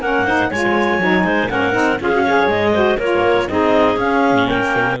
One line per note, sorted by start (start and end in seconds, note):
0.00 0.50 A#3
0.00 0.26 C#4
0.00 0.25 A#4
0.00 0.51 F#5
0.25 0.51 D#4
0.25 0.49 C5
0.50 0.98 G#3
0.50 1.00 F4
0.50 1.24 C#5
0.50 1.49 G#5
0.98 1.23 F#3
0.98 1.48 D#4
1.23 1.48 G#3
1.23 1.49 C5
1.48 1.74 A#3
1.48 1.72 C#4
1.48 2.00 A#4
1.48 1.99 F#5
1.72 1.99 C4
1.72 1.97 D#4
2.00 2.46 C#4
2.00 2.12 F4
2.00 2.22 G#4
2.00 2.48 F5
2.12 2.25 F#4
2.22 2.73 G#4
2.22 2.71 C#5
2.46 2.96 G#3
2.46 2.98 D#5
2.73 2.98 F#4
2.73 2.98 C5
2.98 3.49 A#3
2.98 3.48 F4
2.98 3.47 A#4
2.98 3.48 C#5
3.48 3.96 C4
3.48 3.98 D#4
3.48 4.47 G#4
3.48 3.98 D#5
3.96 4.45 C#4
3.96 4.96 C#4
3.96 4.48 F5
4.47 4.96 A#3
4.47 4.96 A#4
4.47 4.96 G5